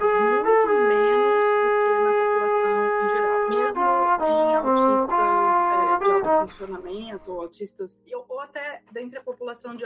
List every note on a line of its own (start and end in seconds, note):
0.00 0.44 G#4
0.44 0.67 A4
0.67 3.74 G#4
3.75 4.19 F4
4.19 4.63 D#4
4.63 5.08 C4
5.10 6.00 F4
6.00 6.23 G4
6.24 6.46 D#4